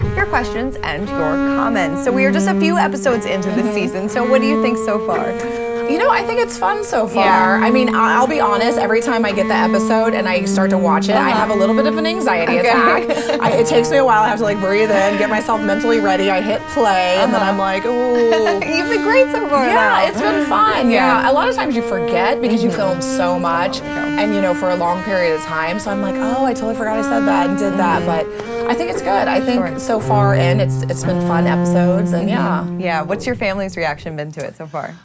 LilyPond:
\new Staff \with { instrumentName = "double bass" } { \time 4/4 \tempo 4 = 58 gis4 cis'4 g4 gis4 | a4 ais2 a4 | ais4 a4 g4 a4 | ais4 dis4 dis'4 d'4 |
dis'2 d'4 dis'8 d'8 | c'4 ais4 c'4 d'4 | dis'4 c'4 cis'4 gis8 ais8 | c'4 c4 f2 | }